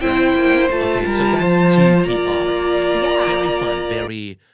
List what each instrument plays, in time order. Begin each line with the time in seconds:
0.00 cello C4, viola E4, violin C5 G5
0.35 cello A#3
0.69 cello A3, viola F4, violin A5
1.05 cello G3, violin A#4
1.39 cello F3, violin C5
2.03 cello A#3, violin D5 A#5